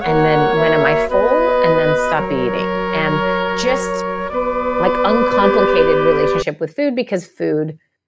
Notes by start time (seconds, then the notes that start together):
0.00 A#3 F#4 C#5 F#5
0.55 E5
1.08 B3 B4 D#5
2.15 F#3 A#4 C#5
4.29 B3 B4 D5
5.39 G4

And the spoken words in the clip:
And then when am I full? And then stop eating. And just like uncomplicated relationship with food because food